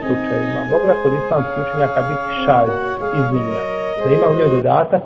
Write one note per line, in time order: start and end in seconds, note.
0.00 0.67 C4
0.00 0.67 D#4
0.00 0.66 D#5
0.00 1.34 G#5
0.67 1.33 G#3
0.67 2.65 G#4
0.67 1.33 C5
1.33 2.36 C#4
1.33 3.97 C#5
1.33 2.65 F5
2.36 2.64 C4
2.64 2.97 A#3
2.64 2.98 F#4
2.64 2.98 F#5
2.99 3.30 G#3
2.99 3.33 G#4
2.99 3.32 F5
3.30 3.95 F#3
3.30 3.99 A#4
3.30 4.62 D#5
3.95 4.61 G#3
3.95 4.32 G#4
3.95 4.62 C5
4.32 4.62 F#4